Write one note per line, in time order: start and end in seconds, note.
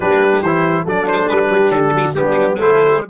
0.00 0.41 G3
0.00 0.44 D4
0.00 0.84 G4
0.00 0.42 B4
0.41 0.84 E3
0.41 0.86 E4
0.41 0.85 C5
0.84 1.29 F#3
0.84 2.16 D4
0.84 1.48 A4
0.84 1.08 D5
1.08 1.28 C5
1.28 1.71 G3
1.28 1.71 B4
1.51 1.93 G4
1.71 2.14 D3
1.71 2.14 A4
1.93 2.15 F#4
2.15 2.58 G3
2.15 2.59 B3
2.15 2.56 D4
2.15 2.58 G4
2.56 3.02 A3
2.56 3.02 E4
2.56 2.99 A4
2.56 3.02 C5